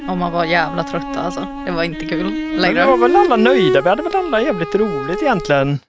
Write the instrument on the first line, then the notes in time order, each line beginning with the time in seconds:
viola
0.00 C#4
1.92 D#4
2.83 F4
3.32 F#4
3.78 G#4